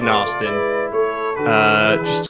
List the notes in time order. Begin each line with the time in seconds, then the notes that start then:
0.00 B3 F4 G#4 D5
0.23 A3 A4
0.45 G#3 E4 B4
0.92 A3 A4 C#5
1.35 D3 F#4 B4
1.80 E3 E4 G#4
2.03 D4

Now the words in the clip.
and Austin. Uh, just a